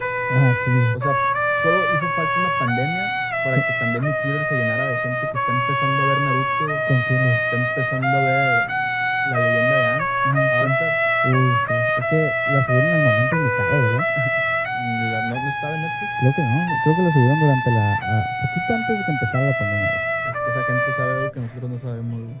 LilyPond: \new Staff \with { instrumentName = "trumpet" } { \time 4/4 \tempo 4 = 90 b'4. cis''8 d''4 cis''4 | fis''4 e''4 dis''2 | cis''2 dis''2 | f''4 fis''4 dis''4 cis''8 dis''8 |
e''4 cis''8 dis''8 e''4 dis''4 | b'4 e''4 fis''4 gis''4~ | gis''4 a''2 fis''4~ | fis''4 e''4. d''4. | }